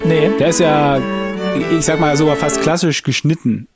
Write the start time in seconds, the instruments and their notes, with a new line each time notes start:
0.00 cello A3, viola C#4, violin E4 A4
0.44 cello G#3, viola B3, violin B4
0.90 cello G3, viola A3, violin C#5
1.34 cello F#3, violin F#4 D5
1.58 cello E3, violin G4 E5
1.83 cello D3, violin A4 F#5
2.06 viola B3
2.24 cello A3, viola C#4, violin E5
2.50 violin G4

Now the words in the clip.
Nee. Der ist ja, ich sag mal, sogar fast klassisch geschnitten.